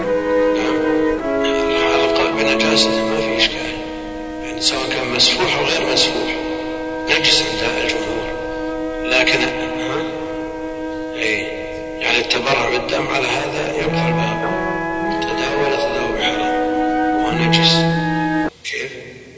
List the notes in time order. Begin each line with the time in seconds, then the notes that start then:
0.00 G#3 D#4 B4
0.06 B4
0.62 A#4
1.18 C#4 E4 G#4 E5
1.76 B3
2.32 A3 C#5 F#5
3.48 B3 D#4 B4
13.86 E3 E4 G#5
14.47 F#3
15.04 G#3
16.19 B3 D#4 F#5
17.31 E3 E4 G#5
17.94 D#4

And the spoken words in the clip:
نعم. على القول بنجاسته ما في إشكال. يعني سواء كان مسفوح أو غير مسفوح. نجس عند الجمهور. لكن ها؟ اي يعني التبرع بالدم على هذا يقفل بابه تداول تداول بحرام وهو نجس. كيف؟